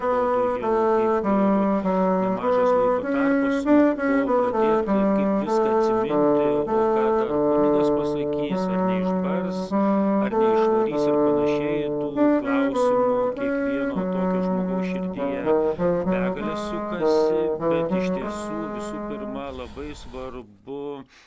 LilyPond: \new Staff \with { instrumentName = "bassoon" } { \time 4/4 \tempo 4 = 99 b4 a4 g4 fis4 | b4 cis'4 d'8 cis'8 b8 a8 | g4 a4 d4 a4 | d2 fis2 |
g4 a4 d2 | d'8 cis'8 b4 cis'4 fis4~ | fis4 cis8 dis8 f8 fis8 gis4 | dis4 e8 fis8 gis2 | }